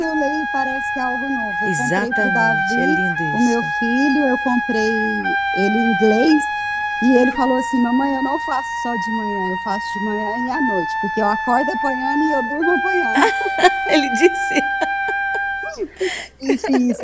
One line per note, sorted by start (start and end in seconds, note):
0.00 2.10 G#5
2.10 3.14 G5
3.14 5.23 G#5
5.23 6.28 G5
6.28 7.33 G#5
7.34 10.50 A#5
10.52 12.61 A5
12.61 15.77 G5